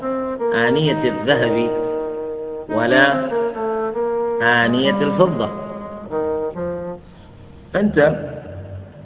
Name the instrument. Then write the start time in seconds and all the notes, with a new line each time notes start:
bassoon
0.00 C4
0.38 A#3
0.85 D#4
1.27 D#3
2.68 D#4
2.88 D4
3.10 C4
3.29 A#3
3.54 A3
3.93 A#3
4.61 G#3
4.82 G3
5.23 G#3
6.09 D#3
6.54 F3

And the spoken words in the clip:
آنية الذهب ولا آنية الفضة. أنت